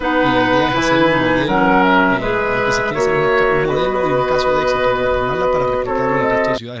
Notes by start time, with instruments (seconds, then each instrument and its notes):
0.00 bassoon B3, clarinet D#4, oboe B4, flute F#5
0.72 bassoon E3, clarinet E4, flute G#5
1.10 clarinet D#4
1.47 bassoon F#3, clarinet C#4, oboe A#4, flute F#5
1.83 flute E5
2.19 bassoon G#3, clarinet G#4, oboe B4
2.94 bassoon A#3, clarinet F#4, oboe C#5
3.67 bassoon B3, oboe B4, flute D#5
5.85 bassoon C4, oboe A4, flute C#5
6.21 flute D#5